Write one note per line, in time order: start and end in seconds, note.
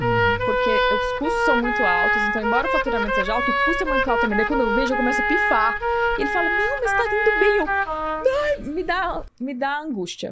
0.00 0.39 A#4
0.39 1.21 B4
1.23 1.63 A#4
1.63 2.42 G#4
2.42 2.62 A#4
2.63 2.83 C5
2.85 3.06 A#4
3.07 3.24 C5
3.24 3.85 C#5
3.85 4.06 C5
4.07 4.27 A#4
4.30 4.50 G#4
4.50 4.90 A#4
4.90 5.80 G#4
5.80 6.19 A#4
6.19 6.80 G#4
6.83 7.04 G4
7.04 7.65 G#4
7.65 7.85 G4
7.85 8.26 D#4